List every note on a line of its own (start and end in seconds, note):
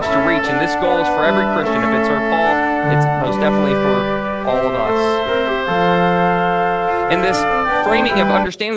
0.00 0.43 C#4
0.00 0.42 E4
0.00 0.81 A4
0.00 0.41 E5
0.43 0.84 D4
0.43 1.63 D4
0.43 1.22 F#5
0.84 1.22 B3
0.84 1.64 B4
1.22 1.62 G3
1.22 2.43 E5
1.63 2.43 A3
1.63 2.44 C#4
1.63 3.25 A4
2.43 2.83 D4
2.43 3.65 D4
2.43 3.23 F#5
2.83 3.23 D3
3.25 4.46 G3
3.25 4.46 B4
3.25 4.46 D5
3.65 4.85 G4
4.46 4.85 C4
4.46 7.28 C5
4.46 5.64 E5
4.85 5.25 A3
4.85 5.26 A4
5.27 5.68 C4
5.27 5.47 A#4
5.47 5.67 G4
5.64 6.87 F3
5.64 7.68 A4
5.64 7.63 F5
6.87 7.07 F4
7.08 7.28 E4
7.29 7.47 D4
7.29 7.85 D5
7.47 7.66 C4
7.63 7.86 B3
7.63 8.44 G5
7.70 8.08 D4
7.85 8.09 A3
7.85 8.05 C5
8.06 8.47 G3
8.06 8.28 E4
8.06 8.47 B4
8.28 8.47 D4